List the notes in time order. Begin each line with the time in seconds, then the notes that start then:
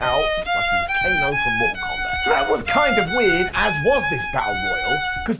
0.01 D#5
0.45 F5
0.88 G5
1.31 G#5
1.74 F#5
2.66 F5
3.06 F#5
3.53 G#5
4.39 F#5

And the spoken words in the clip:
out like he was Kano from Mortal Kombat. So that was kind of weird, as was this Battle Royal, because